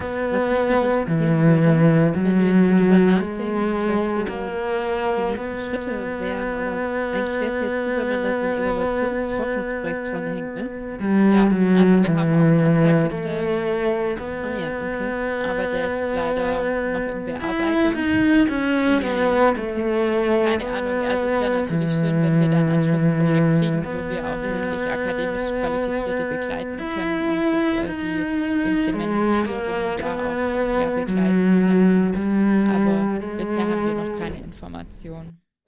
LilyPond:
\new Staff \with { instrumentName = "cello" } { \time 4/4 \tempo 4 = 56 b4 e4 fis4 gis4 | ais4 b2.~ | b2~ b16 g8 fis8 e8.~ | e16 a4 b2~ b8.~ |
b16 e'8 dis'8 cis'8 b8 a4 b8.~ | b16 e2 b4.~ b16~ | b4 e'4 dis'4 gis8 ais8 | b4 fis4 g4 gis4 | }